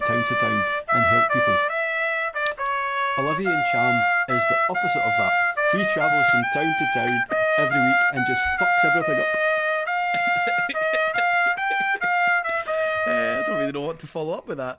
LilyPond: \new Staff \with { instrumentName = "trumpet" } { \time 4/4 \tempo 4 = 140 d''2 e''4 d''4 | e''4. d''8 cis''2 | f''2 e''4 f''4~ | f''4 d''8 dis''8 f''4 g''4~ |
g''4 dis''4 f''4 fis''4 | f''4 dis''2 f''4~ | f''4 dis''4 f''4 g''4 | f''4 e''8 dis''2~ dis''8 | }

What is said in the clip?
town to town and help people. Olivier Ntcham is the opposite of that. He travels from town to town every week and just fucks everything up. Uh, I don't really know what to follow up with that.